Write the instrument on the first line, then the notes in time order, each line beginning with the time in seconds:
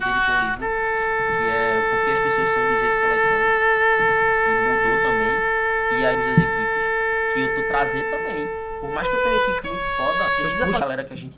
oboe
0.00 F#4
0.60 A4
9.01 B4
9.63 C#5